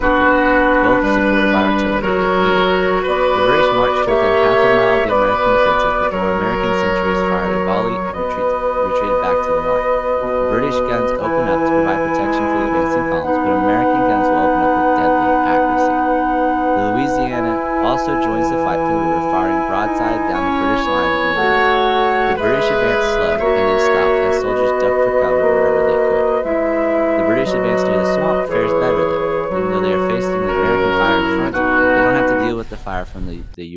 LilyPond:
<<
  \new Staff \with { instrumentName = "flute" } { \time 4/4 \tempo 4 = 59 b'2 cis''4 d''4 | e''4 d''4 cis''2 | dis''2. gis''4~ | gis''4 fis''2.~ |
fis''4 gis''2.~ | gis''4 fis''4 e''2 | dis''2 e''4 dis''4 | cis''2. b'4 | }
  \new Staff \with { instrumentName = "oboe" } { \time 4/4 fis'4 b'4 ais'4 b'4 | cis''4 b'4 ais'2 | b'1~ | b'1~ |
b'1 | cis''2 b'4 cis''4 | b'1~ | b'2 ais'4 fis'4 | }
  \new Staff \with { instrumentName = "clarinet" } { \time 4/4 d'2 fis'2 | g'4 fis'2.~ | fis'2. e'4~ | e'4 dis'2.~ |
dis'4 e'2.~ | e'4 fis'4 gis'4 fis'4~ | fis'2 e'4 fis'4 | gis'4 fis'4. e'8 dis'4 | }
  \new Staff \with { instrumentName = "bassoon" } { \time 4/4 b4 g4 fis4 b4 | ais4 b4 fis2 | b2 b,4 e4 | gis8 e8 b2.~ |
b4 e'4 e4 e'8 dis'8 | cis'8 b8 a4 gis4 ais4 | b4 ais4 gis4 fis4 | e4 fis4 fis,4 b,4 | }
>>